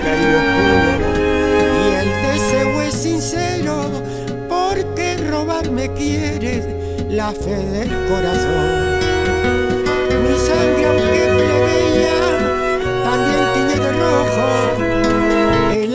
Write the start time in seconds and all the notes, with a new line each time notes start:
0.00 A#3 C#4 A#4 G5
0.97 C4 D#4 G#4 G#5
1.96 G#3 G#4
2.03 C5
2.95 C#4 C#5 F5
7.86 A#3 F#4 F#5
9.84 B3 B4 D#5
12.30 E5
12.79 A#3 C#5 F#5
13.77 B3 B4 D#5
14.28 A#3
14.75 G#3 E4 E5
15.25 A#4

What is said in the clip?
cariño es puro, y el deseo es sincero, porque robarme quiere la fe del corazón. Mi sangre, aunque plebeya, también tiñe de rojo el